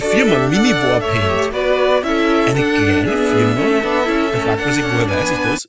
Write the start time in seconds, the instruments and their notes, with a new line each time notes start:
0.00 cello D4, viola F#4, violin A4 D5
0.26 viola G4, violin E5
0.49 viola A4, violin D5 F#5
1.00 cello A3, violin C#5 E5
1.28 viola G4
1.51 cello B3, viola F#4, violin B4 D5
2.02 cello C#4, viola E4, violin A4 E5
2.54 viola D4, cello D4, violin F#5
3.04 viola B3, violin G#4 E5
3.55 cello A3, viola C#4, violin A4
3.82 cello B3, viola D4
4.05 cello C#4, viola E4
4.33 cello A3, viola C#4
4.56 viola D4, cello D4, violin F#5
4.82 cello C#4
5.08 cello B3, violin B4 G#5